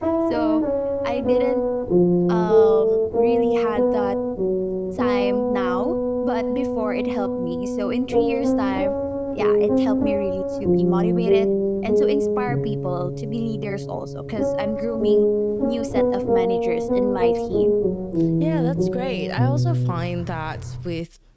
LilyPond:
\new Staff \with { instrumentName = "tuba" } { \time 4/4 \tempo 4 = 96 e'8 dis'8 cis'4 b4 f4 | a4 ais4 b4 fis4 | b1~ | b4 ais8 c'8 cis'4 gis8 c'8 |
cis'4 f4 g4 gis4 | cis2. cis'4 | gis4 cis'8 b8 ais4 b8 ais8 | gis8 fis8 e4 fis4 b,4 | }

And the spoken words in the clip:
So I didn't um, really had that time now, but before it helped me. So in three years' time, yeah, it helped me really to be motivated and to inspire people to be leaders also because I'm grooming new set of managers in my team. Yeah, that's great. I also find that with